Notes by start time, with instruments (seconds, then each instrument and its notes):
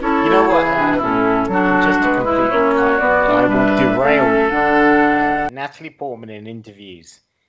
0.00 bassoon C#4, clarinet E4, oboe A4, flute C#5
0.24 bassoon A3
0.48 bassoon E3, oboe G#4, flute B4
0.77 clarinet D4
0.97 bassoon A2, clarinet C#4, oboe E4, flute A4
1.48 bassoon F#3, clarinet D4, oboe F#4
1.99 bassoon G#3, flute B4
2.23 clarinet E4, oboe E4
2.49 bassoon A#3, clarinet C#4, flute C#5
2.76 oboe F#4
2.99 clarinet B3, bassoon B3, flute D5
3.26 clarinet D4
3.47 bassoon G3, oboe B4, flute E5
4.01 bassoon A3, clarinet C#4, oboe A4
4.49 bassoon D3, clarinet D4, flute F#5